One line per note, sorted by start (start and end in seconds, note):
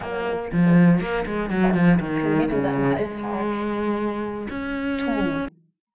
0.01 0.51 A#3
0.52 1.00 F3
1.00 1.25 A#3
1.26 1.50 G#3
1.50 1.74 F#3
1.74 1.99 F3
2.00 2.50 D#3
2.51 2.97 C#3
2.97 4.47 G#3
4.50 5.48 C#4